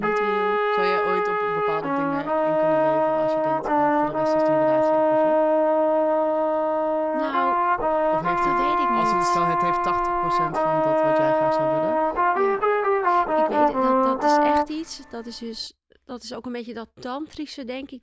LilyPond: \new Staff \with { instrumentName = "trombone" } { \time 4/4 \tempo 4 = 131 gis'1 | cis'4 dis'2. | d'4 dis'2.~ | dis'1 |
f'4 dis'4 f'2~ | f'2. dis'4~ | dis'2~ dis'8 f'8 g'8 gis'8 | g'8 f'8 dis'8 d'8 c'4 d'4 | }